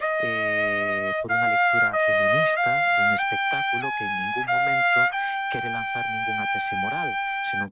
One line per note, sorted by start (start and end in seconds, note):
0.00 1.26 D#5
1.28 1.92 F5
1.92 2.56 D#5
2.56 3.18 F5
3.18 3.82 G5
3.82 4.45 G#5
4.47 5.11 F5
5.12 7.67 G5